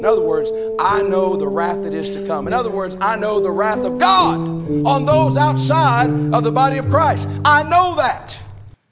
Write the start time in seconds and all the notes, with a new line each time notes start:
0.00 A3
0.89 G3
2.43 F#3
3.32 G3
3.73 B3
4.19 E3
4.65 D3
5.10 C3
5.96 D3
6.84 G2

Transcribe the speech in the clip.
In other words, I know the wrath that is to come. In other words, I know the wrath of God on those outside of the body of Christ. I know that.